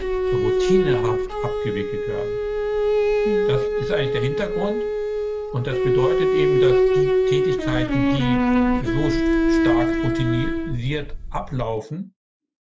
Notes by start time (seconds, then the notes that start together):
0.00 F#4
1.29 G#4
5.70 F#4
7.58 D#4
7.89 C#4
8.18 B3
8.85 E4